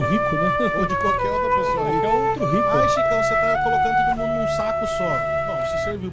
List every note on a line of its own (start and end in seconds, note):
0.00 0.88 D5
0.88 1.17 C#5
1.17 1.76 B4
1.76 2.36 A4
2.39 2.96 D5
2.96 3.54 E5
3.54 4.14 F#5
4.16 5.94 E5